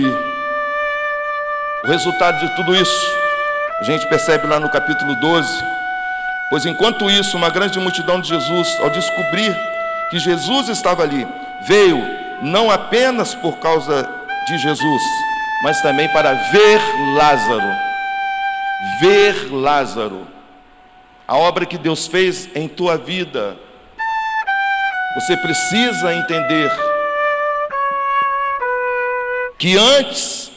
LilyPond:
\new Staff \with { instrumentName = "trumpet" } { \time 4/4 \tempo 4 = 65 d''2 fis''4 d''4 | e''4 fis''2.~ | fis''4 e''2 fis''4~ | fis''2.~ fis''8 g''8 |
a''4 g''4 a''4 g''4~ | g''4 fis''2.~ | fis''2 a''8 g''8 fis''4~ | fis''8 e''8 d''4 cis''4 b'4 | }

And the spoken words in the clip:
ir. O resultado de tudo isso, a gente percebe lá no capítulo 12. Pois enquanto isso, uma grande multidão de Jesus, ao descobrir que Jesus estava ali, veio não apenas por causa de Jesus, mas também para ver Lázaro. Ver Lázaro. A obra que Deus fez em tua vida. Você precisa entender que antes